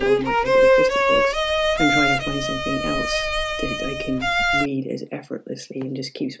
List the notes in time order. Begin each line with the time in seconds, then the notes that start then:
0.00 G#4
0.25 A#4
0.45 C5
0.89 C#5
1.33 D#5
1.77 F5
2.19 D#5
4.21 F5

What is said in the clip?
all my Agatha Christie books and try to find something else that I can read as effortlessly and just keeps